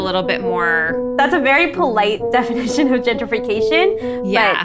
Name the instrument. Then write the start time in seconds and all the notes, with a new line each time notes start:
tuba
0.00 C#4
0.22 B3
0.41 A#3
0.88 B3
1.32 C#4
1.74 F#3
2.19 A#3
2.66 B3
3.12 C#4
3.31 B3
3.55 A3
4.00 B3